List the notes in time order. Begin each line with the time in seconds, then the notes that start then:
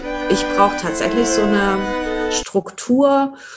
0.00 B3 D4 B4 G5
0.82 A3 E4 C5 F#5
1.61 B3 D#4 B4
2.05 A4